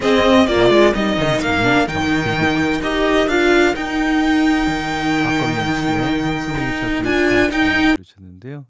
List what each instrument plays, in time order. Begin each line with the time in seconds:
0.00 viola C4, cello C4, violin G#4 D#5
0.46 cello A#3, viola F4, violin A#4 D5
0.70 cello G#3
0.94 cello G3, viola D#4, violin D#5
1.17 cello D#3
1.40 cello A#3, violin F5
1.63 viola D4
1.87 cello D#3, viola D#4, violin G5
2.80 cello D#4, viola G4, violin D#5
3.27 cello D4, viola F4, violin F5
3.75 viola D#4, cello D#4, violin G5
4.67 cello D#3
6.58 cello D#4
7.03 cello D4, viola F4, violin G#5
7.49 viola D#4, cello D#4, violin G5